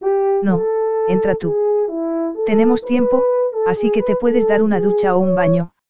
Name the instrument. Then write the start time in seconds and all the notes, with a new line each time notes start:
horn
0.01 G4
0.49 A4
1.42 G#4
1.88 E4
2.34 A4
2.83 B4
3.53 A4
3.76 G#4
3.98 B4
4.24 A4
4.67 G#4
5.16 C#5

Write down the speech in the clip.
No, entra tú. Tenemos tiempo, así que te puedes dar una ducha o un baño,